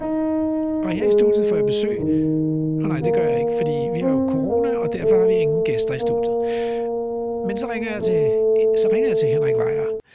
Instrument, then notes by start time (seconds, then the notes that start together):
tuba
0.00 D#4
0.98 G#3
1.99 D#3
3.00 A#3
4.00 C4
4.48 A#3
5.01 A3
5.99 A#3
8.00 A3